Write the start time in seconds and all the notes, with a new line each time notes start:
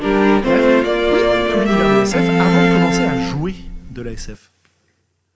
0.00 G3 D4 G4 A#4
0.42 A3 C4 F4 C5
0.84 A#3 D5
1.47 A3
1.65 G3 G4 E5
2.10 F3 C4 A4 F5